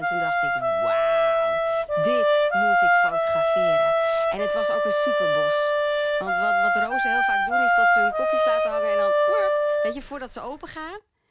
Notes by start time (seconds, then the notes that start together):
0.00 F5
0.60 E5
1.88 D5
2.50 F5
3.10 E5
4.37 D5
6.25 F5
6.89 G5
7.49 F5
8.11 D#5
8.70 D5